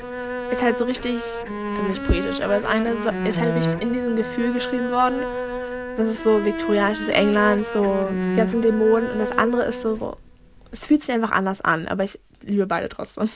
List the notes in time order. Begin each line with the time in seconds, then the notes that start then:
0.00 B3
0.99 A#3
1.47 G#3
1.94 C#4
2.44 B3
2.63 A3
2.88 G#3
3.10 F#3
3.33 E3
3.78 B3
6.16 E4
6.90 D#4
7.12 C#4
7.35 B3
7.58 A#3
7.86 G#3
8.05 F#3
8.53 B3